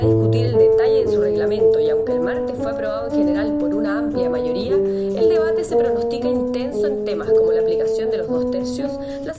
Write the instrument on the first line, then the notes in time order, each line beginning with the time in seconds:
tuba
0.00 A2
0.52 A3
1.05 G#3
1.56 A3
2.05 B3
2.58 C#4
3.09 D4
4.13 B3
4.67 G3
5.16 A3
5.70 A#3
6.20 B3
6.71 G#3
7.26 A3
8.27 B3
8.79 C#4